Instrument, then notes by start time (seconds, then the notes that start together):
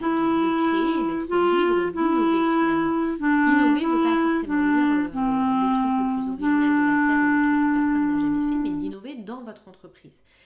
clarinet
0.01 E4
1.28 F4
1.93 E4
3.18 D4
3.80 E4
4.44 D4
5.12 C4
6.38 D4